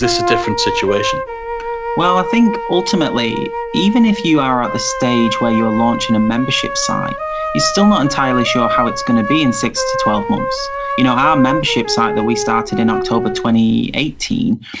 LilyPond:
\new Staff \with { instrumentName = "flute" } { \time 4/4 \tempo 4 = 142 f'4 ais'4 c''4 ais'4~ | ais'1~ | ais'2. c''4~ | c''2. cis''4~ |
cis''4 dis''2 cis''4 | dis''4 cis''2 c''4 | ais'8 c''8 cis''4. c''4 ais'8 | gis'2 fis'2 | }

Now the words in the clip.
this a different situation? Well, I think ultimately even if you are at the stage where you're launching a membership site, you're still not entirely sure how it's going to be in six to 12 months. You know, our membership site that we started in October 2018